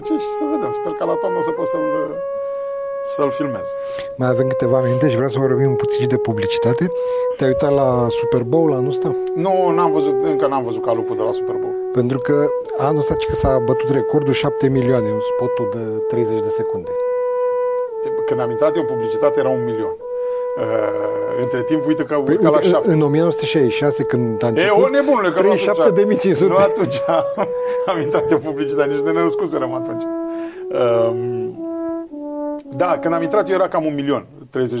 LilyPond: \new Staff \with { instrumentName = "horn" } { \time 4/4 \tempo 4 = 57 gis'4 ais'8 c''8 cis''2 | c''4 gis'4 ais'8 b'8 cis''8 ais'8 | fis'4 g'4 fis'4. b'8 | a'2 b'4 a'4 |
b'4 a'2 b'4~ | b'4 a'2. | b'4 a'8 cis''8 b'8 a'8 gis'4 | e'4 fis'4 e'8 d'8 cis'4 | }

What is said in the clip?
ce, și să vedem. Sper că la toamnă să pot să-l, să-l filmez. Mai avem câteva minute și vreau să vorbim puțin și de publicitate. Te-ai uitat la Super Bowl anul ăsta? Nu, n-am văzut, încă n-am văzut calupul de la Super Bowl. Pentru că anul ăsta că s-a bătut recordul 7 milioane, un spotul de 30 de secunde. Când am intrat eu în publicitate era un milion. Uh, între timp, uite că păi, la 7. În 1966, când a început, e, o nebunule, că 37.500. Nu atunci am, am intrat în publicitate, nici de ne născuserăm atunci. Um, da, când am intrat eu era cam un milion, 30